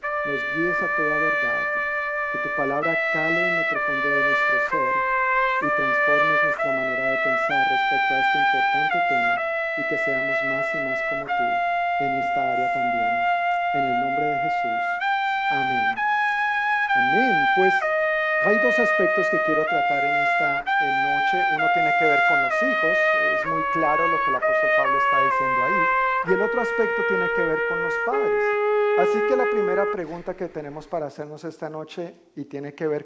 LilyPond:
\new Staff \with { instrumentName = "trumpet" } { \time 4/4 \tempo 4 = 64 d''2. e''4 | d''4 c''4 d''4 e''4 | g''4. f''8 e''2 | f''1 |
g''4 gis''4 g''4 dis''4~ | dis''4 f''4 g''4 f''4 | dis''4 cis''4 dis''8 cis''8 c''4 | ais'2 gis'2 | }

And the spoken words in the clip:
nos guíes a toda verdad, que tu palabra cale en lo profundo de nuestro ser y transformes nuestra manera de pensar respecto a este importante tema y que seamos más y más como tú en esta área también. En el nombre de Jesús. Amén. Amén. Pues hay dos aspectos que quiero tratar en esta noche. Uno tiene que ver con los hijos, es muy claro lo que el apóstol Pablo está diciendo ahí. Y el otro aspecto tiene que ver con los padres. Así que la primera pregunta que tenemos para hacernos esta noche y tiene que ver